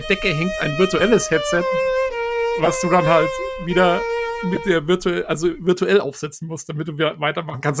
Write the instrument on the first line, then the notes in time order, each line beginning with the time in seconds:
violin
0.00 D#5
1.32 D5
1.59 C5
2.10 A#4
2.62 C5
3.68 A#4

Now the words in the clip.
Decke hängt ein virtuelles Headset, was du dann halt wieder mit der virtuell, also virtuell aufsetzen musst, damit du wieder weitermachen kannst.